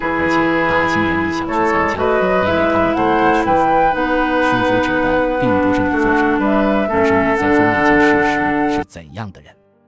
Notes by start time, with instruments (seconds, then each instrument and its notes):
0.00 bassoon E3, clarinet E4, oboe G#4, flute B4
1.46 bassoon A3, oboe A4, flute C#5
1.71 bassoon G#3
1.95 bassoon A3, clarinet F#4, oboe B4, flute D#5
2.20 bassoon F#3
2.45 bassoon G#3, clarinet E4, flute E5
2.94 bassoon A3, oboe C5, flute F#5
3.45 bassoon E3, oboe B4, flute G5
3.91 bassoon B3, clarinet D#4, flute F#5
5.41 clarinet D4
5.91 bassoon A3, oboe F#4
6.38 bassoon G3, oboe B4, flute E5
6.87 bassoon A3, clarinet C#4, oboe A4
7.36 bassoon D3, clarinet D4, flute F#5